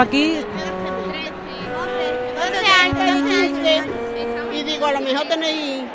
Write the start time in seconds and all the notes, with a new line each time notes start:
0.00 G#3
0.53 F#3
1.65 B3
2.76 C#4
3.89 A#3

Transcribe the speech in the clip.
aquí 12 años, 15. Y digo, a lo mejor tenéis...